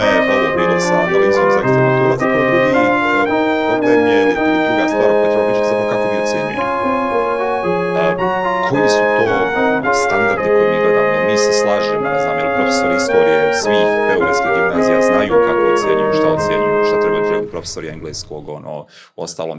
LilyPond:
<<
  \new Staff \with { instrumentName = "trumpet" } { \time 4/4 \tempo 4 = 110 dis''4 d''2 c''4 | dis''4 f''4 g''4 gis''4 | g''4 gis''2.~ | gis''2. ais''4 |
gis''4 fis''4 f''4 dis''4~ | dis''2 f''2 | g''4 gis''4 f''4 dis''4 | cis''2 c''2 | }
  \new Staff \with { instrumentName = "horn" } { \time 4/4 d''8 c''4. b'4 g'4 | c''4. ais'2~ ais'8~ | ais'4 c''2. | cis''1 |
c''4 ais'4 gis'8 ais'8 c''4~ | c''2 cis''2~ | cis''4 c''8 ais'8 gis'8 ais'8 c''4 | f'4 ais'4 gis'2 | }
  \new Staff \with { instrumentName = "trombone" } { \time 4/4 dis'8 g'8 gis'8 d'8 g'8 f'8 dis'4 | g'4 f'4 dis'4 ais4 | dis'1 | f'4. fis'8 gis'4 fis'8 f'8 |
dis'4 cis'8 dis'8 f'8 g'8 gis'4~ | gis'1 | ais'4 dis'4 f'8 g'8 gis'4 | ais'4 dis'2. | }
  \new Staff \with { instrumentName = "tuba" } { \time 4/4 c'4 f4 g4 c4 | c'4 d'4 dis'4 d'4 | dis'4 gis2. | cis'8 c'8 ais4 f4 fis4 |
gis4 ais8 c'8 cis'4 gis4~ | gis2 cis'4 c'4 | ais4 gis4 cis'4 c'4 | ais8 gis8 g8 dis8 gis2 | }
>>